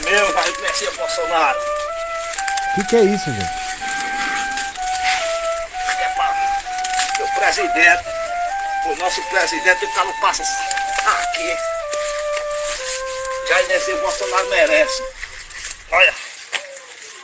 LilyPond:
\new Staff \with { instrumentName = "flute" } { \time 4/4 \tempo 4 = 127 d''4 cis''4 e''4 d''4 | e''4 g''4 fis''2 | g''2 fis''4 e''4 | fis''4 g''4 fis''4 g''4 |
f''4 e''8 f''8 g''4 a''4~ | a''2 g''4. f''8 | e''4 d''2 c''4~ | c''4 d''4 b'4 c''4 | }